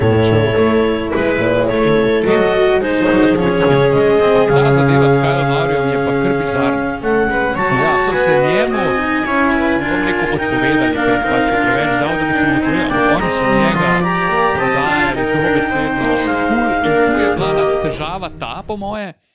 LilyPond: <<
  \new Staff \with { instrumentName = "clarinet" } { \time 4/4 \tempo 4 = 107 cis''2 b'4 cis''4 | dis''4 c''4 cis''4 dis''4 | f''1~ | f''8 fis''4 a''4 gis''8 dis''8 gis''8~ |
gis''2~ gis''8 g''4 f''8~ | f''4. g''4 gis''8 g''8 ais''8~ | ais''8 c'''8 ais''4 a''4 g''4~ | g''4 f''2 dis''4 | }
  \new Staff \with { instrumentName = "viola" } { \time 4/4 a'2 b'4 a'4~ | a'4 gis'2.~ | gis'1~ | gis'8 a'8 b'8 cis''4 b'4 dis''8~ |
dis''8 cis''8 b'8 ais'2~ ais'8~ | ais'2~ ais'8 c''8 d''8 dis''8~ | dis''4 d''4 dis''8 f''8 ais'4 | c''2 ais'8 gis'8 g'4 | }
  \new Staff \with { instrumentName = "cello" } { \time 4/4 e'1 | fis'4 dis'4 cis'4. c'8 | cis'1~ | cis'4. fis'2~ fis'8 |
dis'8 e'4 f'4 dis'4 d'8 | dis'8 f'8 d'8 dis'4. d'8 c'8~ | c'8 f'8 g'4. f'8 dis'4~ | dis'2 d'4 ais4 | }
  \new Staff \with { instrumentName = "double bass" } { \time 4/4 a,4 a4 gis4 a4 | fis4 gis8 fis8 f8 cis8 gis4 | cis2.~ cis8 cis'8~ | cis'8 a8 gis8 fis4 b4 c'8~ |
c'8 cis'4 d'4 dis'4 ais8 | c'8 d'8 ais8 dis'8 d'8 c'8 ais8 gis8 | g8 f4 ais8 c'8 d'8 dis'8 d'8 | c'8 ais8 gis4 ais4 dis4 | }
>>